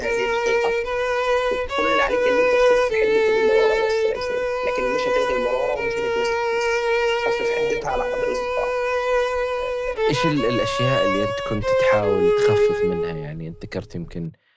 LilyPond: \new Staff \with { instrumentName = "violin" } { \time 4/4 \tempo 4 = 145 ais'2 b'2 | cis''4 b'2 a'4~ | a'2 b'2~ | b'2 ais'2~ |
ais'2. b'4~ | b'1 | a'8 b'8 cis''2. | c''4 gis'2. | }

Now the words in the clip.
هذه الحقيقة. كل اللي عليك إن أنت تخف حدة المرارة بس ليس. لكن مش هتلغي المرارة ومش هتتمسك بس. خفف حدتها على قدر الاستطاعة. إيش الأشياء اللي أنت كنت تحاول تخفف منها؟ يعني أنت ذكرت يمكن